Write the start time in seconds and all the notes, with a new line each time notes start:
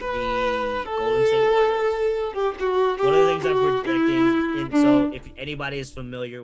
0.00 B4
0.85 A4
2.33 G4
2.59 F#4
2.98 G4
3.42 F#4
3.85 E4
4.69 D4